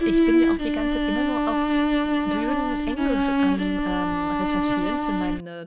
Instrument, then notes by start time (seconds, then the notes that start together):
viola
0.00 E4
0.58 D4
2.97 C#4
3.58 D4